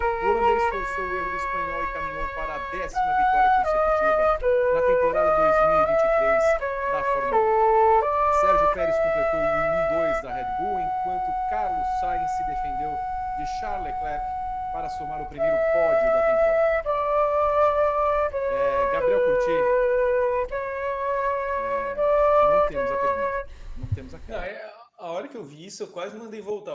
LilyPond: \new Staff \with { instrumentName = "flute" } { \time 4/4 \tempo 4 = 82 ais'4 cis''2. | fis''4 dis''4 b'4 dis''4 | e''4 cis''4 a'4 d''4 | e''2 fis''2~ |
fis''1~ | fis''4 e''2 d''4~ | d''4 cis''4 b'2 | cis''2 d''4 cis''4 | }